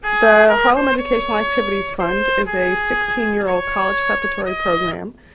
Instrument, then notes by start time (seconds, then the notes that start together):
oboe
0.02 G#4
0.47 A#4
0.76 C5
0.97 C#5
1.98 C5
2.45 G#4
3.46 C#5
4.45 D#5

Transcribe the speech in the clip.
The Harlem Educational Activities Fund is a 16 year old college preparatory program